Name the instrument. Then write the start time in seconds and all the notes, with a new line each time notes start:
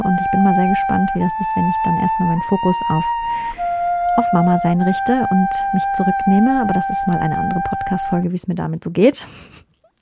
flute
0.00 G5
1.18 A5
2.35 A#5
3.56 F5
4.73 G5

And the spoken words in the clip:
Und ich bin mal sehr gespannt, wie das ist, wenn ich dann erstmal meinen Fokus auf, auf Mama sein richte und mich zurücknehme. Aber das ist mal eine andere Podcast-Folge, wie es mir damit so geht.